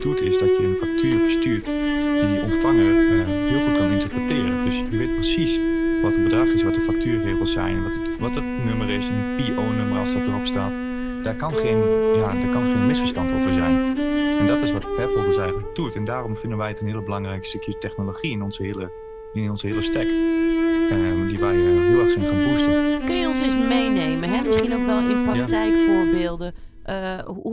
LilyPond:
\new Staff \with { instrumentName = "viola" } { \time 4/4 \tempo 4 = 73 fis'4 e'4 d'4 e'4 | d'4 b4 e'2~ | e'2 b2~ | b2 a4 b4 |
c'4 d'4 g'4 a'4~ | a'1 | e'2 f'4 d'4 | c'4. b16 a16 b4 e'4 | }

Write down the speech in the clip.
doet, is dat je een factuur verstuurt die die ontvanger uh, heel goed kan interpreteren. Dus je weet precies wat het bedrag is, wat de factuurregels zijn, wat het, wat het nummer is, een PO-nummer als dat erop staat. Daar kan, geen, ja, daar kan geen misverstand over zijn. En dat is wat Peppel dus eigenlijk doet. En daarom vinden wij het een hele belangrijk stukje technologie in onze hele, in onze hele stack. Um, die wij uh, heel erg zijn gaan boosten. Kun je ons eens meenemen, hè? misschien ook wel in praktijkvoorbeelden, uh, hoe,